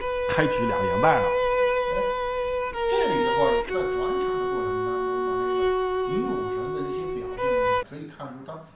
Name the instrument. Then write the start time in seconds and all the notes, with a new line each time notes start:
violin
0.00 B4
2.72 A#4
3.69 F#4
7.37 B4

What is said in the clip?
开局两连败啊。哎，这里的话，在转场的过程当中嘛，那个女武神的一些表现嘛，也可以看出她